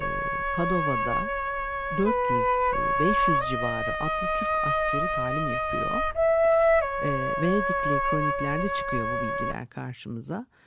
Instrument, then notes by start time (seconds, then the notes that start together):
flute
0.00 C#5
2.05 B4
2.72 C#5
3.40 D#5
6.14 E5
6.81 C#5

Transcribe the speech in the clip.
Padova'da 400-500 civarı atlı Türk askeri talim yapıyor. E, Venedikli kroniklerde çıkıyor bu bilgiler karşımıza